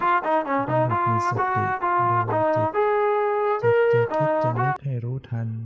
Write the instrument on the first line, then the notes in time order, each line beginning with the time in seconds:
trombone
0.00 F4
0.24 D#4
0.45 C#4
0.68 D#4
0.90 F4
1.37 F#4
1.81 F4
2.31 D#4
2.73 G#4
3.62 A#4
4.10 D#4
4.57 F#4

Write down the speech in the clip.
ต้องหัดมีสติดูจิตจิตจะคิดจะนึกให้รู้ทัน